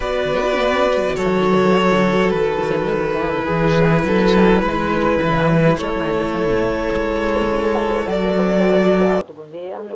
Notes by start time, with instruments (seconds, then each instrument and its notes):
0.00 cello B3, viola F#4, violin B4 D5
1.16 cello F#3, violin A4 C#5
2.30 cello D#3, violin B4
3.19 viola E4
3.44 cello E3, violin G#4
4.03 cello F#3, violin A4
4.61 cello G#3, violin B4
5.22 cello E3
5.77 cello A3, violin A4 C#5
6.93 cello G#3
8.06 cello F#3, viola F#4, violin D5